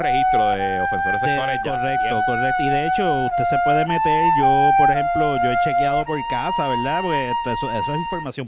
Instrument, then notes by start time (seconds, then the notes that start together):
flute
0.00 F#5
0.57 G5
1.66 F#5
3.30 F5
3.87 A5
4.41 G5
4.93 F5
6.05 A#5